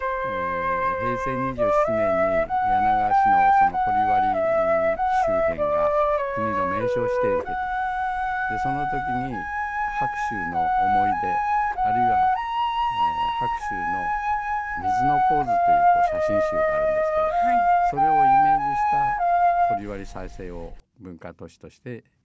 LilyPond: \new Staff \with { instrumentName = "flute" } { \time 4/4 \tempo 4 = 97 c''2~ c''8 d''8 e''4 | fis''4 g''4 fis''4 e''4 | fis''8 e''8 d''4 cis''4 b'4 | fis''2. gis''4~ |
gis''4 fis''4 gis''4 fis''4 | ais''2 gis''2 | fis''4 f''4 dis''2 | f''4 g''4 gis''4 f''4 | }